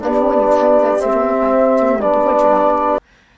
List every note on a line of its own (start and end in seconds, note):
0.00 0.98 B3
0.00 0.99 D4
0.00 2.98 G4
0.00 1.01 D5
0.98 1.98 C4
0.98 1.99 C4
0.98 2.00 E5
2.00 2.98 B3
2.00 2.98 D4
2.00 2.98 D5